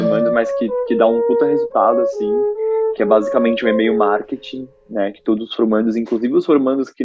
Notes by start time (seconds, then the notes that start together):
0.00 D5
0.43 C#5
0.67 B4
0.85 A#4
1.70 C#5
2.12 G#4
2.54 A4
2.98 G#4
3.18 C#5
3.62 C5
3.82 G#4